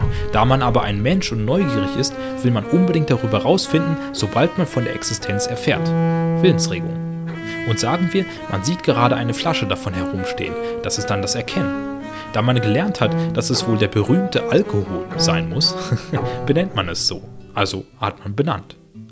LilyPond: \new Staff \with { instrumentName = "double bass" } { \time 4/4 \tempo 4 = 115 gis2. cis'4 | c'4 ais4 c'4 cis'4 | dis'4 e'4 b4 e4~ | e2 e'2 |
dis'4 cis'4 c'4 cis'8 b8 | ais4 b4 cis'4 dis'4 | b4 e4 fis4 b8 ais8 | gis8 fis8 e4 fis4 b,4 | }